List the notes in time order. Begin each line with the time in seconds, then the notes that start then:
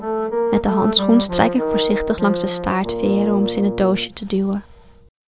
0.00 A3
0.29 A#3
0.64 A3
0.96 G3
1.28 F3
1.55 D#3
2.17 F3
2.82 A#2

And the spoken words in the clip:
Met de handschoen strijk ik voorzichtig langs de staartveren om ze in het doosje te duwen.